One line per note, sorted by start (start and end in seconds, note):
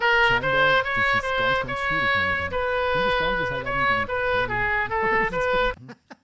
0.00 0.41 A#4
0.42 0.83 C5
0.84 1.22 C#5
1.22 1.64 C5
1.67 2.51 C#5
2.51 3.64 B4
3.64 4.06 C#5
4.07 4.48 B4
4.48 4.89 G#4
4.89 5.31 A4
5.32 5.73 B4